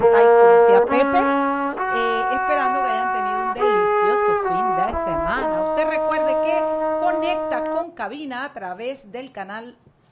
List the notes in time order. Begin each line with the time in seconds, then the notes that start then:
0.00 A#3
0.87 C#4
1.78 F#4
3.59 G#4
4.43 F#4
4.92 E4
5.40 D#4